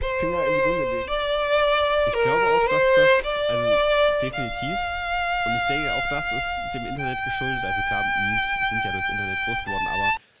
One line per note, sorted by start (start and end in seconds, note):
0.01 1.07 C5
1.07 2.13 D5
2.13 2.67 A#4
2.67 3.20 C5
3.23 4.31 D5
4.32 6.98 F5
6.98 9.66 G5
9.66 10.17 A5